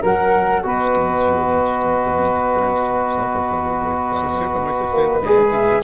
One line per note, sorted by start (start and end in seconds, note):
0.00 0.64 F#3
0.00 0.61 A#4
0.00 0.62 A#4
0.00 0.62 F#5
0.62 4.92 B3
0.62 5.22 F#4
0.62 5.82 B4
0.62 5.51 D#5
4.92 5.22 A#3
5.24 5.82 G#3
5.24 5.82 G#4
5.51 5.82 E5